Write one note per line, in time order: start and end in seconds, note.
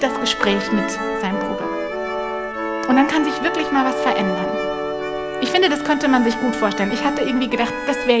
0.00 0.32 A3
0.00 0.33 C#4
0.00 1.57 A4
0.00 1.25 E5
0.35 0.64 B3
0.35 0.64 D4
0.64 0.93 C#4
0.64 0.92 E4
0.92 1.24 A3
0.92 1.23 C#4
1.29 1.90 B3
1.29 1.58 D4
1.29 2.53 D5
1.58 1.88 E4
1.58 1.89 G#4
1.88 3.15 A3
1.88 2.50 F#4
1.88 4.99 A4
2.51 3.14 E4
2.51 3.13 C#5
3.13 6.88 D3
3.13 5.64 F#4
3.13 5.63 D5
4.99 5.61 F#4
5.64 8.11 D4
5.64 7.50 A4
5.64 7.51 F#5
6.88 7.48 D4
7.48 8.10 B3
7.48 8.11 B4
7.54 8.11 G#5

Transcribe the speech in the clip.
das Gespräch mit seinem Bruder. Und dann kann sich wirklich mal was verändern. Ich finde, das könnte man sich gut vorstellen. Ich hatte irgendwie gedacht, das wäre